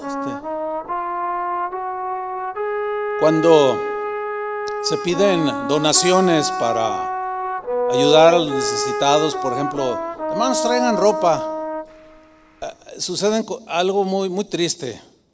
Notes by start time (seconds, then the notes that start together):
0.00 C#4
0.42 D#4
0.87 F4
1.71 F#4
2.55 G#4
5.10 C#4
5.93 F#4
7.63 B3
8.47 G#4
9.31 F#4
9.76 E4
10.18 D#4